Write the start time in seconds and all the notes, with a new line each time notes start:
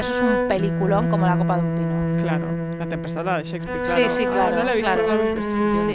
0.00 B3
0.57 E3
3.66 B3
4.80 A3
5.36 G#3